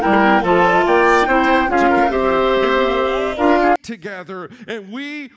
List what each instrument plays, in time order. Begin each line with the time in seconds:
0.00 bassoon G3, clarinet E4, oboe A#4, flute G5
0.42 bassoon F3, clarinet F4, oboe A4, flute A5
0.86 bassoon A#3, oboe D5, flute G5
1.26 bassoon C4, clarinet E4, oboe C5
1.67 bassoon C#4, clarinet F4, oboe G#4, flute F5
1.89 oboe A#4
2.08 bassoon C4, clarinet G4, oboe C5, flute E5
3.37 bassoon D4, clarinet F4, oboe A#4, flute F5
3.62 oboe G#4